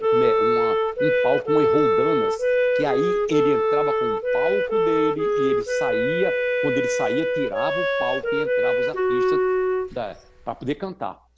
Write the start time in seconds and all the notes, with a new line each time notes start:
0.00 A4
0.95 B4
1.45 A4
2.38 B4
2.85 G#4
3.28 A4
4.22 B4
4.69 A4
5.16 G#4
5.66 B4
7.52 C#5
8.23 A#4
8.45 B4
8.93 F#4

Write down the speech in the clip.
é, uma, um palco com roldanas que aí ele entrava com o palco dele e ele saía, quando ele saía, tirava o palco e entrava os artistas para poder cantar.